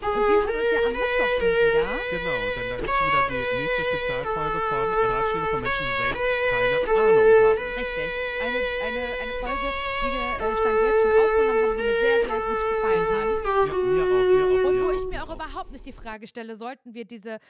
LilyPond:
\new Staff \with { instrumentName = "viola" } { \time 4/4 \tempo 4 = 127 gis'4 ais'4 b'4 ais'4 | b'2 cis''4 b'4~ | b'4 a'2. | cis''4 b'4. a'4. |
b'1 | cis''2 a'2~ | a'4 ais'4 a'2~ | a'8 g'8 fis'2. | }